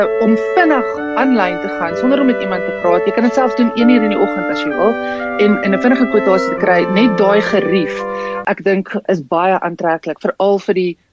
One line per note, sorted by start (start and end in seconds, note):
0.00 0.94 A3
0.00 1.87 A4
0.00 0.96 C#5
0.00 0.95 E5
0.94 1.88 D4
0.94 2.82 D5
0.94 1.86 F#5
1.86 2.83 G3
1.86 2.81 B4
1.86 3.73 E5
2.82 3.77 A3
2.82 4.70 A4
2.82 3.76 C#5
3.78 4.72 D4
3.78 6.09 D5
3.78 4.70 F5
4.70 5.65 B3
4.70 6.11 G4
4.70 5.17 G5
5.18 5.64 F5
5.64 6.55 C4
5.64 6.57 E5
6.09 6.34 A4
6.09 7.49 C5
6.34 6.57 A#4
6.55 7.49 F3
6.55 7.47 A4
6.55 8.44 D5
7.47 8.43 G3
7.47 7.94 G4
7.47 8.45 B4
7.97 8.44 F4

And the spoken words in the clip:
om vinnig aanlyn te gaan sonder om met iemand te praat. Jy kan dit self doen 1 uur in die oggend as jy wil en en 'n vinnige kwotasie te kry. Net daai gerief ek dink is baie aantreklik veral vir die